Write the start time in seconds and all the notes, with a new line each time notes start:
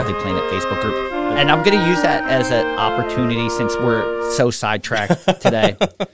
0.00 G#3 G#4 C5 D#5
0.28 A#3
0.54 C4
0.84 G4
1.09 D4 F4 F5
1.39 A#4
1.64 D#4 G5
1.93 D4
2.23 C4 C5
2.50 A#3
2.78 A3 F4 F5
3.03 D#5
3.33 A#3 A#4 D5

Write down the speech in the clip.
Healthy Planet Facebook group, and I'm going to use that as an opportunity since we're so sidetracked today.